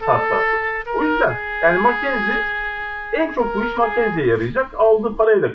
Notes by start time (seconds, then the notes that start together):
0.00 A4
0.85 A#4
1.27 G#4
3.39 A#4
3.80 G#4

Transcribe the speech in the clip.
sarsarsın. O yüzden yani Mackenzie en çok bu iş Mackenzie'ye yarayacak. Aldığı parayla